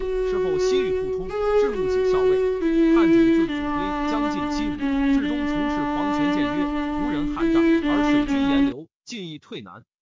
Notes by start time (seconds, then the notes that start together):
0.00 F#4
1.29 G#4
1.74 F#4
2.61 E4
3.47 D4
4.79 C#4
5.22 D4
7.39 E4
7.82 D4
8.27 C#4